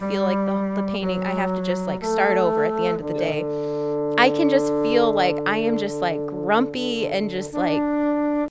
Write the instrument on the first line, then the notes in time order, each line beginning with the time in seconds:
bassoon
0.00 G3
1.01 F#3
2.00 A3
2.99 D3
7.52 D4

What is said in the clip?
feel like the the painting I have to just like start over at the end of the Yeah. day, I can just feel like I am just like grumpy and just like